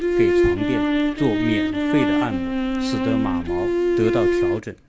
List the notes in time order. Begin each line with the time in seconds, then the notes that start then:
0.00 F4
0.57 D4
1.16 D#4
1.73 D4
2.27 C4
3.46 F4